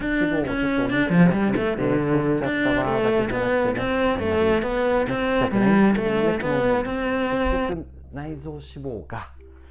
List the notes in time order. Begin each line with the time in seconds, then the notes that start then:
0.00 D4
0.47 C#4
0.89 D4
1.09 F3
1.31 G3
1.56 A3
1.77 D3
2.44 D4
2.85 A3
3.30 B3
3.77 C4
4.19 A3
4.62 B3
5.09 C4
5.51 G3
5.96 A3
6.41 B3
6.85 C4